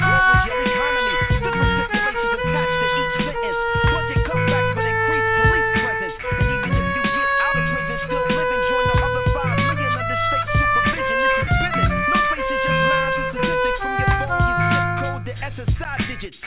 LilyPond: \new Staff \with { instrumentName = "oboe" } { \time 4/4 \tempo 4 = 126 fis'4 b'2 ais'4 | gis'8 ais'8 b'2 ais'4~ | ais'4 b'4 a'2~ | a'4 b'4 cis''2~ |
cis''4 b'2. | cis''8 d''8 e''4 d''4 c''4 | f''8 e''8 d''4 c''2 | b'4 g'4 f'2 | }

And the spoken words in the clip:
global jail economy. Stiffer stipulations attached to each sentence. Budget cutbacks but increased police presence. And even if you get out of prison, still living, join the other five million under state supervision. This is business. No faces, just lines and statistics from your phone, your zip code, the SSI digits.